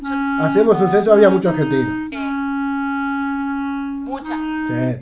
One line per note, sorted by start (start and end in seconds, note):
0.00 0.69 C#4
0.69 1.04 B3
1.06 1.41 C#4
1.41 2.10 D#4
2.10 4.21 C#4
4.21 4.92 D#4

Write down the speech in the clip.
yo- hacemos un censo había muchos argentinos. sí. Muchas. Sí.